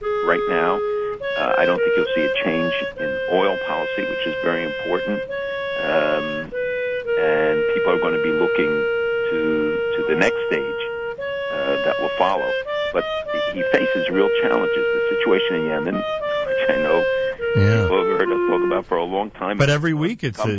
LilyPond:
\new Staff \with { instrumentName = "clarinet" } { \time 4/4 \tempo 4 = 102 gis'2 cis''8 c''8 ais'8 c''8 | cis''4 c''2.~ | c''4 cis''2 b'4 | ais'1~ |
ais'2. cis''4~ | cis''4 c''8 d''8 dis''8 d''8 c''4 | ais'2. dis''8 d''8 | c''4. ais'4 a'8 f'4 | }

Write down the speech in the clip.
right now. Uh, I don't think you'll see a change in oil policy, which is very important. Um, and people are going to be looking to to the next stage uh, that will follow But he faces real challenges. The situation in Yemen, which I know yeah. people have heard us talk about for a long time. But every week it's come a...